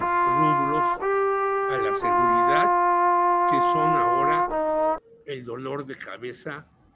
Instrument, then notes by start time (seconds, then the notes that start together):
trombone
0.00 F4
1.00 G4
2.01 F4
4.50 D#4